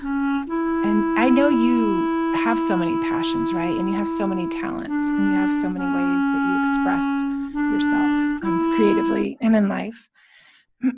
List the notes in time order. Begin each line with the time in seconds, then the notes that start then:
0.00 C#4
0.47 E4
4.86 D4
5.74 C#4
7.51 D4
8.41 E4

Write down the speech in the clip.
And I know you have so many passions, right? And you have so many talents and you have so many ways that you express yourself um, creatively and in life.